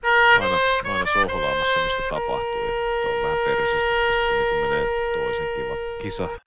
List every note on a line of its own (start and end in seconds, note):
0.03 0.40 A#4
0.40 0.83 C5
0.84 1.04 C#5
1.04 1.26 D5
1.27 2.12 C5
2.14 6.38 A#4